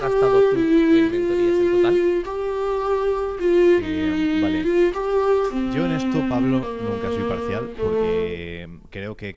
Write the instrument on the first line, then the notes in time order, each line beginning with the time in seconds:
viola
0.00 G4
0.55 E4
1.10 F4
2.25 G4
3.39 F4
3.81 D#4
4.64 F4
4.93 G4
5.50 C4
6.62 A#3
7.78 A3